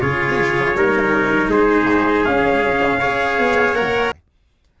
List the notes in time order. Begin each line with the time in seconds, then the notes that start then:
0.00 C#3 F4 G#4 C#5
0.75 G3 D#4 A#4
1.49 G#3 G#4 C5
2.24 C#4 F5
2.99 G#4 C#5
3.38 B3
3.73 A#3 A#4 F#5